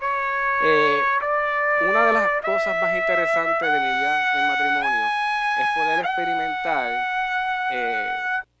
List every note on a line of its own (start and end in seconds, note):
0.00 1.20 C#5
1.21 2.41 D5
2.43 3.62 E5
3.62 4.82 F#5
4.82 6.02 G#5
6.03 8.43 F#5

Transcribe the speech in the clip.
Eh, una de las cosas más interesantes de mi vida en matrimonio es poder experimentar eh,